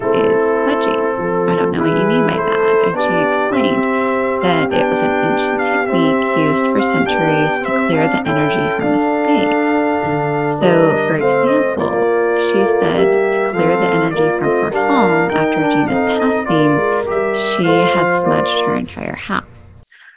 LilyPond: <<
  \new Staff \with { instrumentName = "trumpet" } { \time 4/4 \tempo 4 = 102 a'2. b'4 | c''4 d''4 e''4. f''8 | g''4. f''8 e''4. f''8 | g''4 e''8 f''8 g''4 f''4~ |
f''2 dis''4 f''8 dis''8 | d''2 e''4 f''4 | d''8 dis''8 f''4 g''4 f''8 dis''8 | d''4 e''4 f''4 d''4 | }
  \new Staff \with { instrumentName = "horn" } { \time 4/4 e'2 a'4 gis'4 | a'4 g'2.~ | g'1~ | g'2 a'2~ |
a'2 ais'4 c''4 | f'2 g'4 a'4 | f'4 ais'2 a'4 | ais'2 c''4. ais'8 | }
  \new Staff \with { instrumentName = "trombone" } { \time 4/4 c'2. e'4~ | e'4 d'4 c'2 | d'2 c'2 | d'4 c'8 d'8 e'4 d'4~ |
d'2. c'4 | ais2. c'4 | ais8 c'8 d'4 dis'8 d'8 dis'4 | f'4 g'4 f'2 | }
  \new Staff \with { instrumentName = "tuba" } { \time 4/4 a2 f4 e4 | a4 b4 c'2 | b2 c'2 | b4 c'4 cis'4 d'4~ |
d'4 d4 g4 a4 | ais4. a8 g4 f4 | ais8 a8 g8 ais8 dis'8 d'8 c'4 | ais8 gis8 g4 a8 f8 ais4 | }
>>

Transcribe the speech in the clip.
is smudging? I don't know what you mean by that. And she explained that it was an ancient technique used for centuries to clear the energy from a space. So, for example, she said to clear the energy from her home after Gina's passing, she had smudged her entire house.